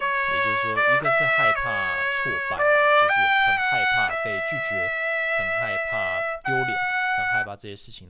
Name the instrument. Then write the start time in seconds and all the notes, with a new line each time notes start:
trumpet
0.00 C#5
0.75 D5
1.03 E5
1.55 C#5
2.58 D5
3.09 G5
3.58 F#5
4.09 E5
6.44 F#5